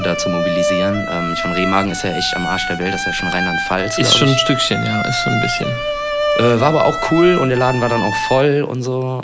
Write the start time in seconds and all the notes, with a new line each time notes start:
0.00 D5
0.93 E5
1.88 F#5
2.80 G5
3.78 E5
4.70 F5
5.62 D5
6.56 E5
7.53 A5